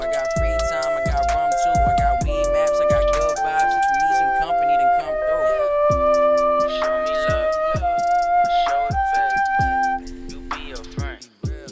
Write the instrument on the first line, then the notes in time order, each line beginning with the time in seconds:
flute
0.00 E5
1.13 F5
2.26 D5
3.34 G5
4.46 F5
5.04 D#5
5.59 D5
6.67 D#5
7.80 F5
8.90 G5